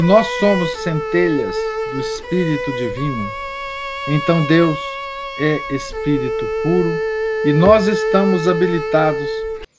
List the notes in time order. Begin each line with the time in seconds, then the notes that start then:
0.00 B4
0.74 A4
2.23 B4
2.96 C#5
5.92 A4